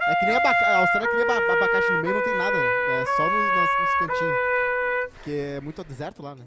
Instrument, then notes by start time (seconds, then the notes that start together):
trumpet
0.00 F5
1.03 A#4
2.05 B4
3.05 C#5
4.08 B4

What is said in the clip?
É que nem abacate. A Austrália é que nem aba- abacate no meio, não tem nada, né? É só nos, nas- nos cantinhos. Porque é muito deserto lá, né?